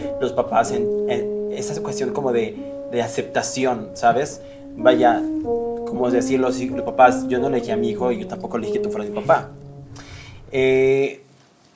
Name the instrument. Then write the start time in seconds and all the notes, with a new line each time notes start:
tuba
0.00 C#4
0.64 G#3
2.56 C#4
4.79 D#4
5.44 A#3
6.06 C4
6.71 C#4
7.03 C4
7.36 A#3
7.65 G#3
7.97 F#3
8.60 G#3
9.24 C#3